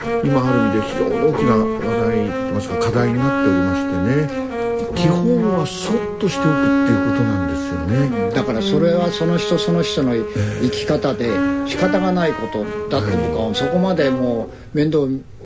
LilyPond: \new Staff \with { instrumentName = "double bass" } { \time 4/4 \tempo 4 = 133 ais8 c'8 cis'4 c'8 ais8 a4 | ais4 c'4 ais8 gis8 cis'4~ | cis'4. c'8 ais4 f4 | fis4 gis4 cis'2~ |
cis'4. c'8 ais8 gis8 g4 | gis1~ | gis4 cis'4 d'4 dis'4 | gis4 ais4 b4 c'4 | }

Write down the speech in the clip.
今ある意味で非常に大きな話題ってますか課題になっておりましてね。基本はそっとしておくっていうことなんですよね、うん、だからそれはその人その人の生き方で仕方がないことだって僕はそこまでもう面倒